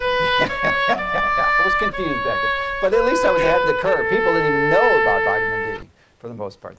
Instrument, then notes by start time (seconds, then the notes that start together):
oboe
0.00 B4
0.48 C#5
0.97 D5
1.92 C#5
2.91 B4
3.84 A4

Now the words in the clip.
And, uh, yeah, I was confused back then. But at least I was ahead of the curve. People didn't even know about vitamin D for the most part.